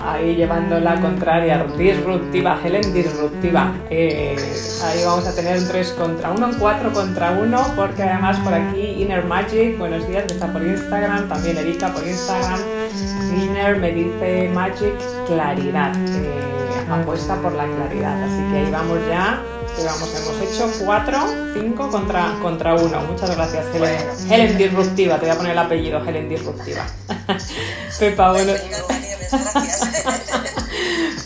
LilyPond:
\new Staff \with { instrumentName = "cello" } { \time 4/4 \tempo 4 = 72 a8 g8 fis8 e8 d8 cis8 d4 | fis8 a2 b4 cis'8~ | cis'8 d'4 g4 a4.~ | a8 d'4 cis'4 b8 a8 g8~ |
g8 a4 b4 fis4 b8~ | b16 e16 d4 g4 a8 ais4 | a4 d'4 gis4 ais4 | b4 fis4 b,2 | }